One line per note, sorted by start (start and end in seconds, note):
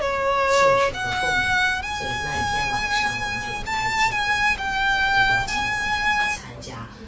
0.00 0.91 C#5
0.93 1.82 F#5
1.82 3.64 G#5
3.65 4.11 A5
4.11 4.57 G#5
4.57 5.47 G5
5.47 6.38 G#5